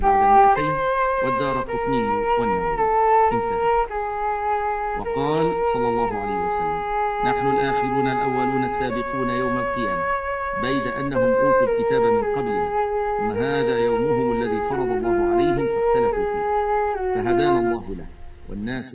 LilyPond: \new Staff \with { instrumentName = "flute" } { \time 4/4 \tempo 4 = 108 g'4 c''2 ais'4~ | ais'4 a'4 ais'4 gis'4~ | gis'4 ais'2 gis'4~ | gis'1 |
cis''1 | c''4 ais'4 gis'2 | ais'2 gis'8 fis'8 f'4 | ais'4 gis'4. fis'8 f'4 | }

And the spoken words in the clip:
بعد المئتين والدار قطني والنووي. انتهى. وقال صلى الله عليه وسلم نحن الآخرون الأولون السابقون يوم القيامة بيد أنهم أوتوا الكتاب من قبلنا ثم هذا يومهم الذي فرض الله عليهم فاختلفوا فيه فهدانا الله له والناس